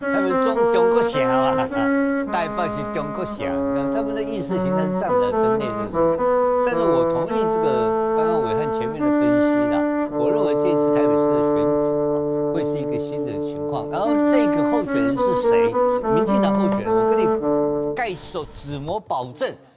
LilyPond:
\new Staff \with { instrumentName = "bassoon" } { \time 4/4 \tempo 4 = 107 cis'8 c'8 ais4 c'4 cis'4 | gis2 cis2 | fis4 b8 a8 gis8 e8 b4 | e4 a2. |
d'2 d2~ | d1~ | d4 d'4. cis'8 b8 ais8 | b8 a8 g4 a4 d4 | }